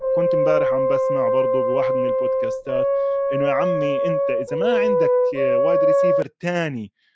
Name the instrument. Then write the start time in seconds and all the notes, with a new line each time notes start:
horn
0.00 C5
2.65 C#5
4.47 B4
5.34 C#5